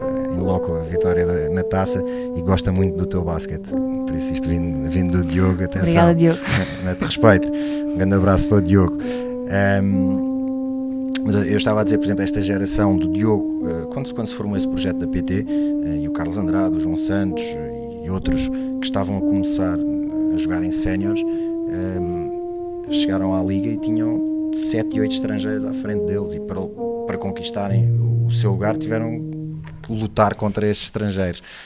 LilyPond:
\new Staff \with { instrumentName = "tuba" } { \time 4/4 \tempo 4 = 65 c'8 b8 a4 b4 g4 | c'2 cis'4.~ cis'16 d'16~ | d'4.~ d'16 b4 c'4~ c'16~ | c'8. d'4 dis'4 b4 c'16~ |
c'8. d'4 dis'4 ais4 c'16~ | c'8. d'4 dis'4 e'4 f'16~ | f'8. d'4 dis'4~ dis'16 c'4 | gis4 ais4 ais,4 dis4 | }